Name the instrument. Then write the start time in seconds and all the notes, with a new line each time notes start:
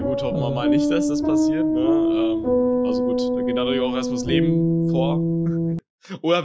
tuba
0.00 C#4
0.61 D4
1.22 D#4
1.82 E4
2.44 B3
4.26 E3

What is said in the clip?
gut, hoffen wir Äh. mal nicht, dass das passiert, ne? Ähm, also gut, da geht natürlich auch erstmal das Leben vor. Oder